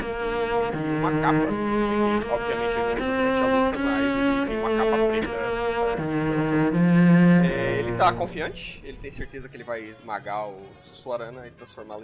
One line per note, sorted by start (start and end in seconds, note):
0.00 0.73 A#3
0.73 1.48 D#3
1.48 2.22 G#3
2.22 2.97 A#3
2.99 3.74 C4
3.74 4.47 C#4
4.47 5.22 A3
5.24 5.97 A#3
5.97 6.72 D#3
6.72 7.47 F3
7.48 8.23 A#2